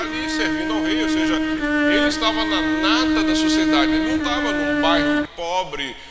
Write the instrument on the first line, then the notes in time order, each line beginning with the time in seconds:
cello
0.00 D#4
1.58 D4
2.11 D#4
4.19 D4